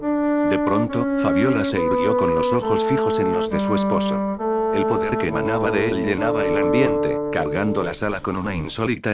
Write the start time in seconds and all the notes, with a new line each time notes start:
0.00 D4
0.87 C#4
1.74 B3
2.60 A3
3.49 G3
4.37 A3
5.27 A2
6.15 D3